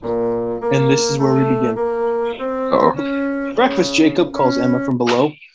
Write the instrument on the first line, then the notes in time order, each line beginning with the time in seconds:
bassoon
0.02 A#2
0.60 A#3
1.18 A3
1.75 A#3
2.38 C4
2.94 C#4
3.53 C#3
4.32 C#4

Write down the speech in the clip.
And this is where we begin. Oh. Breakfast, Jakob calls Emma from below.